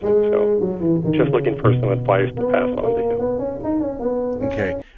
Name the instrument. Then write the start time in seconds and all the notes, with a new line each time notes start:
tuba
0.02 G#3
0.60 F#3
0.80 E3
1.04 D#3
1.21 C#3
1.63 B2
2.36 B3
2.82 A#3
3.19 B3
3.38 C#4
3.63 D#4
3.80 C#4
3.99 B3
4.40 C#4